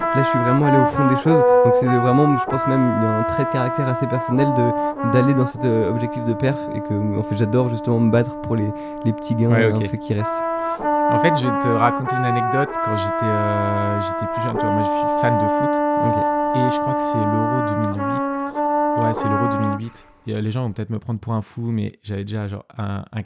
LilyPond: \new Staff \with { instrumentName = "trombone" } { \time 4/4 \tempo 4 = 97 e'4 d'8 cis'8 b4 fis'4 | e'2. d'4 | cis'4 d'2.~ | d'1~ |
d'8 e'4 d'4 cis'4 fis'8~ | fis'8 e'2. d'8~ | d'1~ | d'4 cis'4 d'4 cis'4 | }